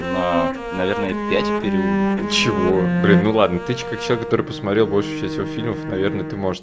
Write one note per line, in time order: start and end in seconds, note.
0.00 0.55 C4
0.55 1.09 A#3
1.10 1.62 G#3
1.62 2.17 G3
2.20 2.74 G#3
2.74 3.25 F3
3.25 4.34 A#3
4.36 6.54 D#3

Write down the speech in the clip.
на, наверное, пять периодов уже. Чего? Да. Блин, ну ладно, ты как человек, который посмотрел большую часть его фильмов, наверное, ты можешь